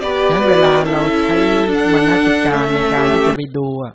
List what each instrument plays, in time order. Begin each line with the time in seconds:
0.00 cello B3, viola G4, violin B4 D5
0.41 viola F#4
0.82 cello C#4, viola E4, violin A4 E5
1.66 cello D4, viola D4
1.74 violin F#5
2.51 cello A3, viola C#4, violin E5
2.95 violin G4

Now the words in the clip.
ฉะนั้นเวลาเราใช้มนสิการในการที่จะไปดู